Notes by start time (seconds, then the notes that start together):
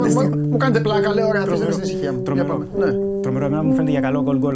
0.00 D3
0.90 G3
1.81 F#3
2.73 G3
3.62 C4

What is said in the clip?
Φανταστείτε. μου κάνετε πλάκα, λέω, ωραία, αφήστε με Τρομερό. στην ησυχία μου. Για Τρομερό. πάμε. Ναι. Τρομερό. Εμένα μου φαίνεται για καλό γκολ γκολ